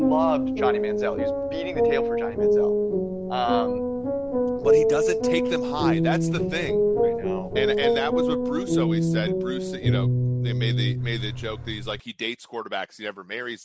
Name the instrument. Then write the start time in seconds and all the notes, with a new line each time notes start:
tuba
0.00 C4
0.56 G#3
1.17 C#4
1.75 A#3
2.36 G#3
2.90 F#3
3.47 B3
4.04 C#4
4.32 B3
4.63 A3
5.20 B3
5.80 E3
6.37 F#3
6.67 G#3
6.96 A#3
7.22 F#3
7.53 G#3
7.80 A#3
8.10 B3
8.67 E3
9.24 F#3
9.84 B2